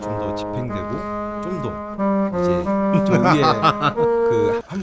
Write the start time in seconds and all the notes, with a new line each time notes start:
0.00 G#2
0.68 G#3
1.97 G3
2.31 F3
2.64 G3
3.31 G#3
3.94 A#3